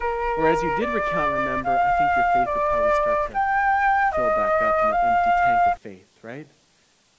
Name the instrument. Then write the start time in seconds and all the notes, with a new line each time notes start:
flute
0.00 A#4
0.80 D5
1.63 F5
2.45 D5
3.33 G5
4.11 D#5
4.92 F5